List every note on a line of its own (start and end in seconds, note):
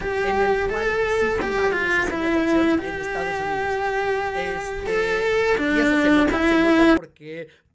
0.01 0.69 G4
0.69 1.39 A4
1.41 1.72 G4
1.72 2.07 F4
2.10 2.78 E4
2.78 4.86 G4
4.86 5.56 A4
5.57 6.27 D4
6.31 6.97 E4